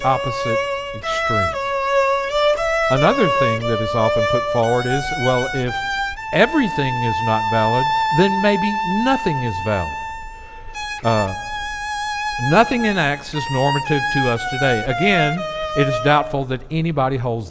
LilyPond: \new Staff \with { instrumentName = "violin" } { \time 4/4 \tempo 4 = 117 cis''2 e''4 cis''4~ | cis''8 d''8 e''8. d''16 cis''4 d''4~ | d''4 fis''2 g''4 | a''1~ |
a''1~ | a''4 gis''8 a''8 gis''2~ | gis''2 ais''4 gis''4 | fis''4 f''4 dis''2 | }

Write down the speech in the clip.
opposite extreme. Another thing that is often put forward is well, if everything is not valid, then maybe nothing is valid. Uh, nothing in Acts is normative to us today. Again, it is doubtful that anybody holds